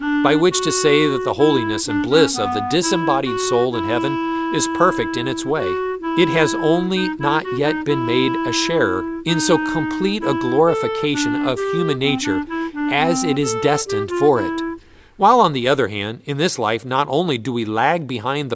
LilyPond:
\new Staff \with { instrumentName = "clarinet" } { \time 4/4 \tempo 4 = 130 d'4 fis'2 e'4 | d'8 cis'8 b4 e'4 fis'4 | e'1 | fis'4 e'2 dis'8 e'8 |
fis'8 dis'8 e'2. | dis'2 e'4 a'4 | d'4 g'4 c'8 d'8 e'8 d'8 | c'4 a'4 g'8 f'8 e'4 | }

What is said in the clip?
by which to say that the holiness and bliss of the disembodied soul in heaven is perfect in its way. It has only not yet been made a sharer in so complete a glorification of human nature as it is destined for it. While, on the other hand, in this life, not only do we lag behind the